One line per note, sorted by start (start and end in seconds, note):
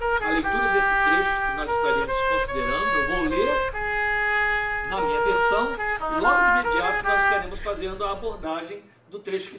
0.00 0.20 A#4
0.20 0.41 G#4
0.43 1.66 G4
1.66 2.07 A#4
2.07 2.47 C5
2.47 3.29 C#5
3.30 3.71 C5
3.73 4.96 G#4
4.96 5.77 A#4
5.77 5.98 G#4
6.00 6.21 D#4
6.22 6.63 F4
6.63 6.82 A#4
6.82 7.03 G#4
7.03 7.44 G4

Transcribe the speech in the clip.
a leitura desse trecho que nós estaremos considerando. Eu vou ler na minha versão e logo de imediato nós estaremos fazendo a abordagem do trecho que